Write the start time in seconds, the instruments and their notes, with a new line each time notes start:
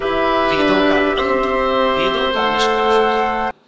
0.00 bassoon E4, clarinet G4, oboe B4, flute E5
0.56 bassoon D4
1.16 bassoon C4, oboe C5
2.33 bassoon A3, clarinet A4, flute F#5